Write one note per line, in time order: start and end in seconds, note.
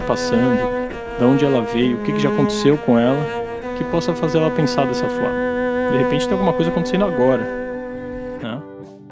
0.00 0.90 B3
0.92 1.81 A#3
1.81 2.72 G#3
2.73 3.62 A#3
3.62 8.39 B3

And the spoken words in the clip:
passando, de onde ela veio, o que, que já aconteceu com ela, que possa fazer ela pensar dessa forma. De repente tem alguma coisa acontecendo agora, né?